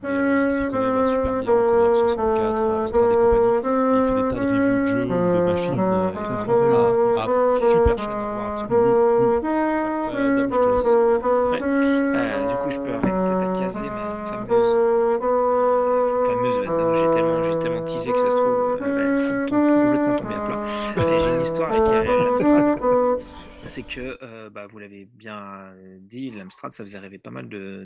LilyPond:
\new Staff \with { instrumentName = "bassoon" } { \time 4/4 \tempo 4 = 83 cis'4 c'4 ais4 a4 | ais4 c'4 cis'4 f4 | fis8 gis8 ais4 b8 ais8 gis4 | ais4 dis'4 cis'8 b8 ais8 b8 |
cis'4 cis4 fis4 gis4 | ais4 b2 e4~ | e4 b4 cis'4 d'4 | gis4 e4 a8 b8 d'8 b8 | }